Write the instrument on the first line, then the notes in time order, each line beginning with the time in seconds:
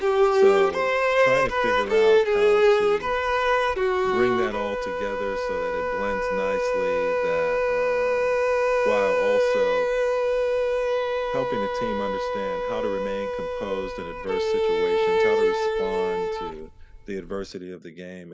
violin
0.00 G4
0.73 C5
1.49 B4
1.90 A4
2.25 G#4
3.01 B4
3.76 F#4
4.51 B4
14.27 A4